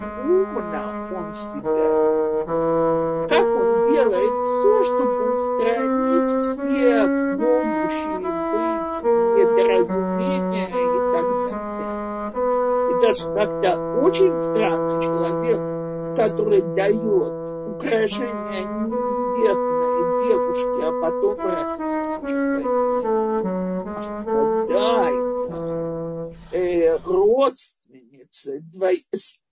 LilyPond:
\new Staff \with { instrumentName = "bassoon" } { \time 4/4 \tempo 4 = 73 gis2 dis4 e4 | ais4 b2 c'4 | cis'4 dis'4 e'4 ais4 | fis4 b4 gis4 b4 |
e1~ | e2 gis4 b4~ | b2 e'8 dis'8 cis'8 b8 | a8 fis8 gis8 a8 b4 e4 | }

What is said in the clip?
умно он себя ведет как он делает все, чтобы устранить все могущие быть недоразумения и так далее. И даже как-то очень странно человек, который дает украшения неизвестной девушке, а потом расспрашивает о ней. А вот когда это э, родственница, двой,